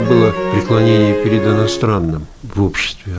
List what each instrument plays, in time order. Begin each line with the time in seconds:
0.00 cello F3, viola G#4, violin C#5
0.33 cello F#3, viola F#4, violin A#4
0.53 viola F4
0.64 cello G#3, viola D#4, violin G#4 C5
1.25 cello C#3, viola F4, violin C#5